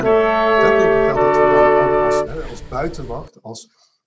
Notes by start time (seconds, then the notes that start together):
0.00 A3 A4 C#5 E5
0.57 G4
1.12 D3 F#4 A4 D5